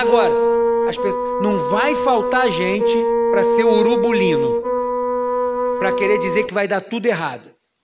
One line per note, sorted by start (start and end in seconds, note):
0.00 0.92 A#3
0.94 2.77 B3
2.77 4.62 A#3
4.62 6.46 B3